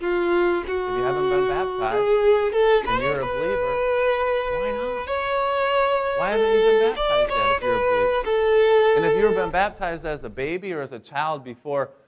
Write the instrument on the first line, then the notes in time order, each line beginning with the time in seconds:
violin
0.00 F4
0.67 F#4
1.90 G#4
2.52 A4
2.86 B4
2.99 C#5
3.21 B4
5.06 C#5
6.30 A4
6.96 D5
7.29 C#5
7.60 B4
8.24 A4